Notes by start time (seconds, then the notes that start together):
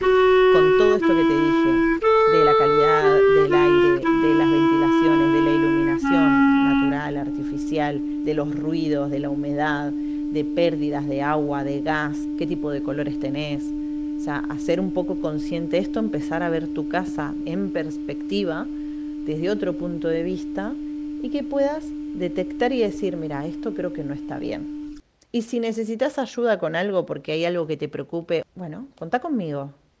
0.00 F#4
0.99 E4
2.01 A4
3.01 G4
3.48 F4
4.03 E4
6.00 C#4
6.97 D4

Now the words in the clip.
Con todo esto que te dije, de la calidad del aire, de las ventilaciones, de la iluminación natural, artificial, de los ruidos, de la humedad, de pérdidas de agua, de gas, qué tipo de colores tenés, o sea, hacer un poco consciente esto, empezar a ver tu casa en perspectiva, desde otro punto de vista, y que puedas detectar y decir, mira, esto creo que no está bien. Y si necesitas ayuda con algo porque hay algo que te preocupe, bueno, contá conmigo.